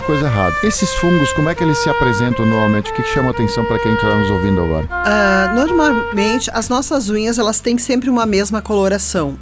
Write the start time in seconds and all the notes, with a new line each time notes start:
0.00 C5
0.24 D5
0.78 C5
1.56 A#4
2.30 C5
2.83 A4
3.32 A#4
4.90 F4
5.65 A#4
6.15 A4